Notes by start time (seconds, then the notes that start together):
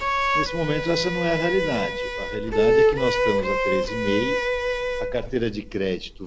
0.00 C#5
0.45 B4
2.51 A4
2.96 B4
3.43 C5
3.86 B4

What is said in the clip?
Nesse momento, essa não é a realidade. A realidade é que nós estamos a 13,5%, a carteira de crédito